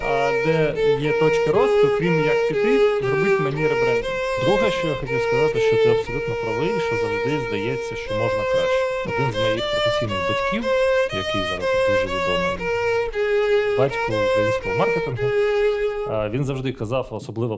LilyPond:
\new Staff \with { instrumentName = "violin" } { \time 4/4 \tempo 4 = 119 ais'4. a'8 ais'4 gis'4 | ais'4 gis'4 g'4 ais'4 | c''2 ais'4 a'4 | ais'1 |
c''2 ais'8 c''8 d''4 | cis''4 c''4 dis''4 c''4 | cis''4 ais'4 gis'4. ais'8 | c''4 ais'4 gis'2 | }